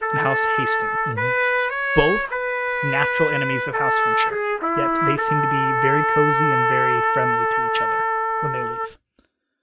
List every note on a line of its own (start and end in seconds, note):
0.01 1.16 A4
1.16 1.69 B4
1.69 2.27 C#5
2.30 3.73 B4
3.73 4.30 A4
4.31 4.60 G#4
4.62 5.16 E4
5.16 8.91 A4